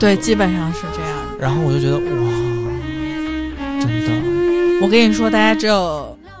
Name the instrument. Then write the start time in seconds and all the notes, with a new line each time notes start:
viola
0.02 D#4
0.69 G#4
1.45 F4
2.80 D#4
3.57 C#4
3.88 D#4
4.21 F4
4.95 D#4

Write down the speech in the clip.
对，基本上是这样的。然后我就觉得哇，真的，我跟你说，大家只有